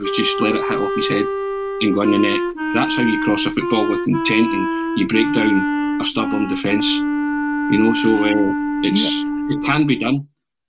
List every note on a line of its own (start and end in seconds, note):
0.02 2.01 G4
2.01 2.52 F4
2.54 3.55 D#4
3.56 4.07 F4
4.09 5.09 E4
5.09 6.11 D4
6.12 6.62 C#4
6.62 10.17 D4